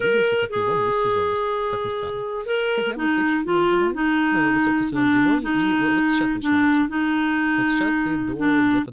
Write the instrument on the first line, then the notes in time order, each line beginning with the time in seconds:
clarinet
0.00 A#4
0.49 G#4
2.46 A#4
2.96 D#4
3.44 F4
3.93 D#4
4.92 D4
5.41 D#4
6.41 D4
6.89 D#4
8.36 D4